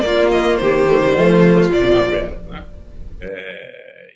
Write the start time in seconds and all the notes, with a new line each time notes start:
0.00 A#3 F4 D5
0.31 D#5
0.56 D#3 G4 C5
0.87 A3
1.03 G3
1.15 F3 A3 F4
1.68 A#2 F3 D5